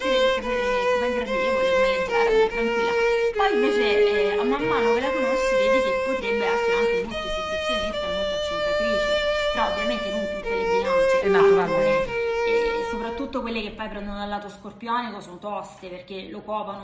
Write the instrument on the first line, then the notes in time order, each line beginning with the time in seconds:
violin
0.00 C5
0.42 B4
1.25 C5
2.07 A#4
2.28 A4
2.50 A#4
3.33 G#4
4.59 A#4
5.00 C5
6.21 A#4
7.11 D#5
7.92 D5
10.43 A#4
10.84 C5
11.23 G4
11.66 C5
12.06 A#4